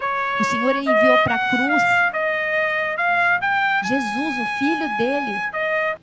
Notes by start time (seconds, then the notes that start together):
0.00 C#5
0.86 D#5
1.27 F#5
1.69 F5
2.13 D#5
2.97 F5
3.41 G5
3.83 G#5
5.52 D#5